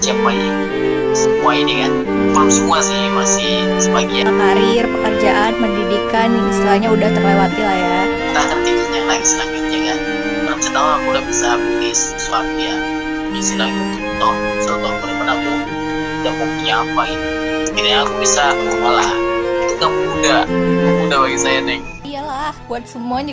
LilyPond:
<<
  \new Staff \with { instrumentName = "violin" } { \time 4/4 \tempo 4 = 88 ais'4 a'2 g'4 | d''2 ais'4 c''4 | d''4 e''4 f''2~ | f''4. g''2 gis''8~ |
gis''4. g''2 ais''8~ | ais''8 gis''4 f''4. g''4~ | g''2 dis''4 f''4 | cis''8 c''8 cis''4 c''4 ais'4 | }
  \new Staff \with { instrumentName = "violin" } { \time 4/4 a'8 g'4. fis'4 d'4 | ais'4 a'4 g'4 f'4~ | f'4 g'4 a'4 ais'4~ | ais'2.~ ais'8 c''8~ |
c''8 ais'2.~ ais'8~ | ais'8 c''4. ais'2~ | ais'4 dis''4 c''2 | ais'2 a'4 f'4 | }
  \new Staff \with { instrumentName = "viola" } { \time 4/4 ais8 d'8 dis'8 a8 d'8 c'8 ais4 | g'4 d'2 c'4 | ais2 c'4 d'4 | dis'8 f'8 d'8 dis'2~ dis'8~ |
dis'8 f'4 dis'2~ dis'8~ | dis'2 d'4 dis'4~ | dis'4 ais'4 gis'8 g'8 f'4~ | f'4 fis'8 dis'8 c'8 cis'16 dis'16 cis'4 | }
  \new Staff \with { instrumentName = "cello" } { \time 4/4 g4 c4 d4 g,4 | g4 fis4 g4 a4 | ais4 g4 f4 ais4 | c'8 d'8 ais8 dis'4 d'4 c'8~ |
c'8 d'4 dis'2 g8~ | g8 gis4. ais4 dis4~ | dis4 dis'4 gis4 a4 | ais4 dis4 f4 ais,4 | }
>>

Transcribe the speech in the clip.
capai semua ini kan? Hmm. belum semua sih masih sebagian. Karir pekerjaan pendidikan istilahnya udah terlewati lah ya. Kita akan ke jenjang lagi selanjutnya kan? Hmm. dalam setahun aku udah bisa beli sesuatu ya. Isi lagi untuk tahun satu tahun ke depan aku udah mau punya apa gitu. Setidaknya aku bisa rumah lah. Itu nggak mudah. Nggak mudah bagi saya neng. Iyalah buat semuanya